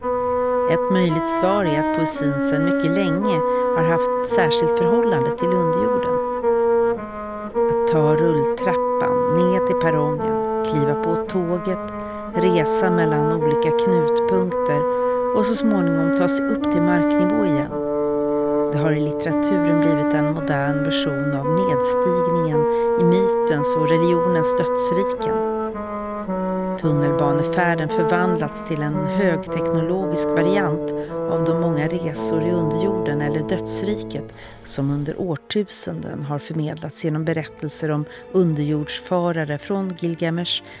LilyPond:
\new Staff \with { instrumentName = "bassoon" } { \time 4/4 \tempo 4 = 56 b4 e'8 dis'8 cis'4 b4 | ais4 b4 ais8 gis8 ais4 | b4. a4 gis4 a8~ | a8 ais4 b4 cis'4 d'8~ |
d'8 d4. d'4 cis'4 | b4 ais4 b4. a8 | gis8 fis8 e4 a8 gis8 fis8 e8 | d4 e4 a,2 | }